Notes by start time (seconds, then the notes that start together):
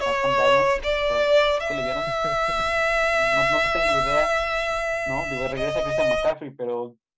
0.00 C#5
0.83 D5
1.59 E5
5.56 D#5